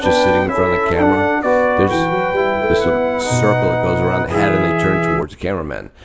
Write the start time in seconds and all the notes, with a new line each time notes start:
0.00 B3 D4 B4 G5
0.47 C#4 E4 E5
0.53 A4
0.96 D4 F#5
1.42 B3 F#4 B4 D5
1.90 E3 G5
2.10 F#3
2.32 G3 E4
2.61 A3
2.80 B3 F#5
3.25 B2 D#4
4.30 E3 G#4 E5